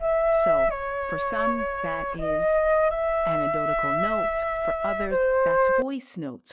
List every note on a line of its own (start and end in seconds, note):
0.00 0.70 E5
0.70 2.16 C#5
2.18 2.90 D#5
2.90 5.09 E5
5.10 5.82 C5